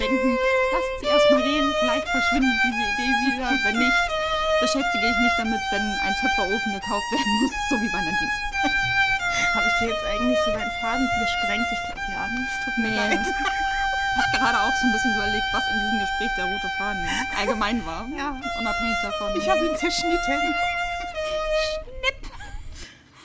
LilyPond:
\new Staff \with { instrumentName = "violin" } { \time 4/4 \tempo 4 = 88 c''4. d''8 dis''4 f''8 g''8 | gis''4 g''8 f''8 dis''4 f''4 | g''2 ais''4 gis''4~ | gis''8 g''4 f''4 dis''4 f''8~ |
f''4. g''2~ g''8~ | g''1~ | g''2. f''4 | dis''4 f''2 dis''4 | }